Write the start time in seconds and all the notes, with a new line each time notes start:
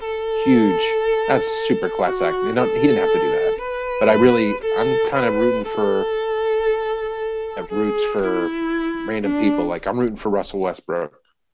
0.00 A4
2.05 F#4
2.55 A4
3.58 B4
4.61 A4
5.12 B4
5.63 A4
7.68 G#4
8.23 E4
9.21 D4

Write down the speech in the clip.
huge. That's super class act. And not, he didn't have to do that, but I really, I'm kind of rooting for. At roots for random people. Like I'm rooting for Russell Westbrook.